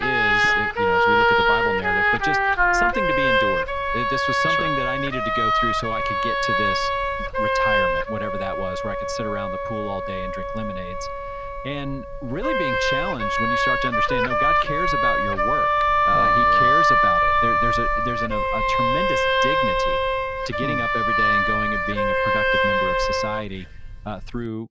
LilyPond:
\new Staff \with { instrumentName = "oboe" } { \time 4/4 \tempo 4 = 82 gis'4 ais'4. gis'8 g'8 f'8 | c''4 cis''2 dis''4 | cis''2 c''4 cis''4~ | cis''1~ |
cis''4 c''4 cis''4 d''16 b'16 d''8 | cis''4 d''2.~ | d''4 c''2. | d''2 c''2 | }